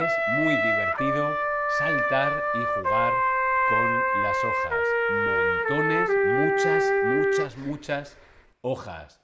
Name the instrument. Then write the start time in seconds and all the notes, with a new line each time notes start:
trumpet
0.00 E5
0.97 D5
2.84 C5
4.70 A#4
5.64 A4
6.08 G4